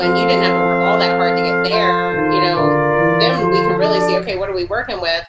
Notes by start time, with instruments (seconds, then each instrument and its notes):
0.00 tuba F3, trombone C4, horn A4, trumpet F5
1.70 trombone F4, trumpet C5
2.13 tuba D#3
2.53 tuba D3, horn A#4, trumpet D5
2.96 tuba E3
3.37 tuba F3, horn A4, trumpet C5
3.79 trombone D4, trumpet D5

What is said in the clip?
and you didn't have to work all that hard to get there, you know, then we can really see, okay, what are we working with?